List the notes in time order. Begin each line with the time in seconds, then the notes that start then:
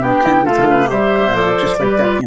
0.00 B3 D4 G4 G5
0.22 E4
0.44 A3 F4 A4 F5
0.70 B4
0.86 G3 G4 C5 E5
1.33 F3 A4 D5
1.78 G3 G4 B4
2.00 F4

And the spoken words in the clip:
know, can be thrown out uh, just like that. You